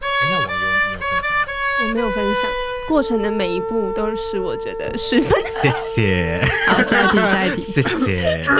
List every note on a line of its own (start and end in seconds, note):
0.01 0.48 C#5
0.48 0.96 D5
1.00 1.22 C#5
1.22 1.46 D5
1.46 1.95 C#5
1.95 2.93 B4
2.93 8.29 A4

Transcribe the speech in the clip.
哎，那网友你有分享吗？我没有分享，过程的每一步都是我觉得十分。谢谢。好，下一题，下一题。谢谢。